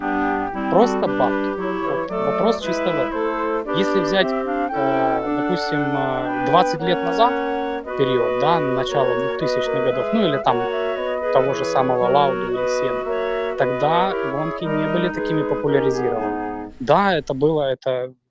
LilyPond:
<<
  \new Staff \with { instrumentName = "flute" } { \time 4/4 \tempo 4 = 115 g'4. a'8 b'4 cis''4 | d''4 e''4 c''4 d''4 | e''8 f''8 g''4 fis''2 | g''4 fis''2 dis''4~ |
dis''4 cis''4 dis''4 e''4 | fis''8 e''8 dis''4 cis''2 | dis''4 e''4 dis''4 cis''4 | dis''4 b'4 ais'8 gis'4. | }
  \new Staff \with { instrumentName = "clarinet" } { \time 4/4 d'4 e'8 fis'8 g'2 | a'4 b'4 a'4 g'4~ | g'4 a'2. | b'4 cis''2 b'4~ |
b'4 cis''4 b'2 | cis''4. b'4. ais'4 | b'4 cis''4 b'4 ais'8 gis'8 | ais'4 gis'4 g'4 dis'4 | }
  \new Staff \with { instrumentName = "clarinet" } { \time 4/4 b4 c'4 d'4 e'4 | a4 e'2 d'4 | c'8 d'8 e'4 d'2~ | d'4 cis'2 fis'4~ |
fis'2. gis'4 | fis'4. gis'16 a'16 gis'4 fis'4~ | fis'2. g'8 gis'8 | dis'2 cis'8 b4. | }
  \new Staff \with { instrumentName = "bassoon" } { \time 4/4 g,4 g2 fis8 e8 | fis4 gis4 a4 b4 | c'4 cis'4 d'2 | b4 ais2 b4~ |
b4 ais4 b8 ais8 gis4 | ais4 b4 e4 fis4 | b4 ais4 b4 e'4 | g4 gis4 dis4 gis,4 | }
>>